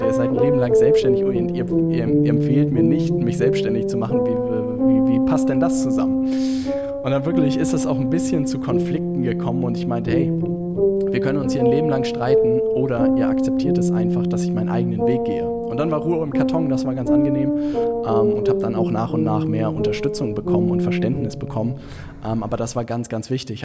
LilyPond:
\new Staff \with { instrumentName = "tuba" } { \time 4/4 \tempo 4 = 88 c'8 b8 a8 g8 f8 e8 d4 | e8 f8 g4 b4 c'4~ | c'4.~ c'16 cis'4 c'4~ c'16~ | c'8. f2 e8 f8 g16~ |
g8. c'16 ais4 a4 c'4 | f2 ais2 | c'4 d'4 ais8 gis8 g8 f8 | dis4 gis4 f4 cis4 | }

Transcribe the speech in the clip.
Ihr seid ein Leben lang selbstständig und ihr, ihr, ihr empfehlt mir nicht, mich selbstständig zu machen. Wie, wie, wie passt denn das zusammen? Und dann wirklich ist es auch ein bisschen zu Konflikten gekommen und ich meinte, hey, wir können uns hier ein Leben lang streiten oder ihr akzeptiert es einfach, dass ich meinen eigenen Weg gehe. Und dann war Ruhe im Karton, das war ganz angenehm ähm, und habe dann auch nach und nach mehr Unterstützung bekommen und Verständnis bekommen. Ähm, aber das war ganz, ganz wichtig.